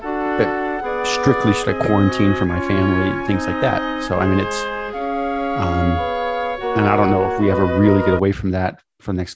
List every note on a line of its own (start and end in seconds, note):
0.00 0.81 D4
0.00 0.80 F#4
0.00 0.82 A4
0.00 1.65 F#5
0.80 1.64 B3
0.80 2.03 G#4
0.80 1.66 D5
1.64 2.46 C4
1.64 2.47 D#5
1.64 4.92 G#5
2.05 2.46 F#4
2.47 3.26 C#4
2.47 3.28 F4
2.47 3.29 C#5
3.26 4.08 C4
3.26 4.11 D#4
3.26 4.10 D#5
4.10 4.93 G#3
4.10 6.57 G#4
4.10 4.93 C5
4.92 5.96 C#4
4.92 7.39 C#5
4.92 6.57 F5
5.96 6.57 B3
6.57 7.40 A#3
6.57 8.19 F#4
6.57 7.40 F#5
7.40 8.19 B3
7.40 7.81 B4
7.40 8.19 D#5
7.83 8.19 A#4